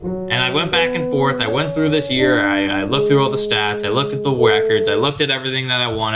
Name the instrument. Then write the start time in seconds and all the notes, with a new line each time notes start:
tuba
0.03 F#3
0.71 B3
1.44 C#4
2.18 D4
2.89 G#3
4.36 A3